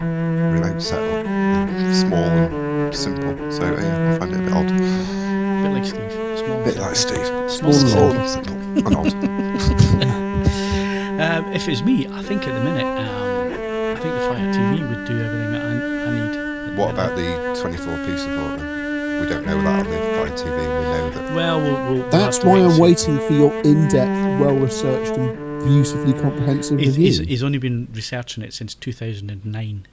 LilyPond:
\new Staff \with { instrumentName = "cello" } { \time 4/4 \tempo 4 = 71 e4 a8 g8 fis8 e8 d8 cis8 | d8 e8 fis4 g4 a4 | b4 c'4 g2~ | g2~ g8 c'4 b8 |
a8 b8 g8 d'2~ d'8 | b4 cis'4 d'4 g8 a8 | b4 c'4 b4 a4 | g4 a4 d2 | }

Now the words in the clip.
remote setup, small and simple. So uh, yeah, I find it a bit odd. bit like Steve, small. bit simple. like Steve. Small, Small and simple. And simple and odd. Um, if it's me, I think at the minute, um, I think the Fire TV would do everything I, I need. At the What minute. about the 24p support though? We don't know that on the Fire TV, and we know that Well, we'll, we'll we'll have That's wait why I'm see. waiting for your in-depth, well-researched, and beautifully comprehensive He's, review. he's, he's only been researching it since 2009.